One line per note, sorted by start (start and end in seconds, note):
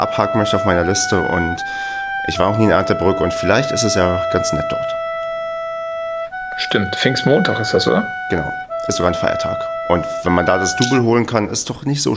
0.00 0.79 E5
0.79 1.56 F#5
1.56 2.34 G5
2.34 6.29 E5
6.29 8.66 F#5
8.67 10.23 E5
10.23 11.02 F#5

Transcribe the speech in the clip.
abhaken möchte auf meiner Liste und ich war auch nie in Erntebrück und vielleicht ist es ja ganz nett dort. Stimmt, Pfingstmontag ist das, oder? Genau, ist sogar ein Feiertag. Und wenn man da das Double holen kann, ist doch nicht so